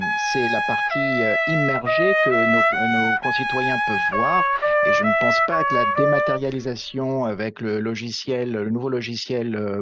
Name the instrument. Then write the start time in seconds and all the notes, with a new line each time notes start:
trumpet
0.00 G#5
0.90 E5
1.85 D#5
2.30 E5
2.72 F#5
3.22 G#5
4.12 C#5
4.61 D5
5.03 E5
5.50 C#5
5.95 D5